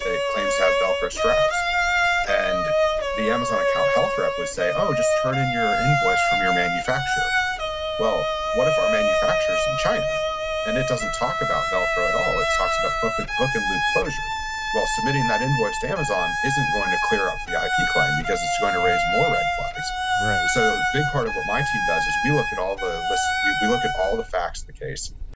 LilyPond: \new Staff \with { instrumentName = "violin" } { \time 4/4 \tempo 4 = 79 cis''4. dis''8 f''4 dis''4 | cis''2 dis''4 f''4~ | f''4 fis''4 dis''2~ | dis''2~ dis''8 e''4.~ |
e''4. gis''4 a''4.~ | a''4 gis''2 fis''4 | f''2 fis''2 | gis''2 fis''2 | }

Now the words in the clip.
It claims to have Velcro straps. And the Amazon account health rep would say, oh, just turn in your invoice from your manufacturer. Well, what if our manufacturer's in China and it doesn't talk about Velcro at all? It talks about hook and, hook and loop closure. Well, submitting that invoice to Amazon isn't going to clear up the IP claim because it's going to raise more red flags. Right. So, a big part of what my team does is we look at all the list, we look at all the facts of the case,